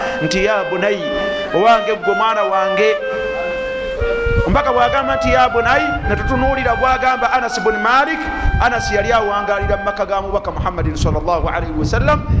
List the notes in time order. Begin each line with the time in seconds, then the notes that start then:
0.00 C5
0.99 D5
1.48 D#5
2.01 F5
2.27 D#5
2.50 D5
2.99 C5
3.98 A#4
4.51 D5
5.01 E5
5.49 F5
6.01 G5
7.49 F#5
8.00 G5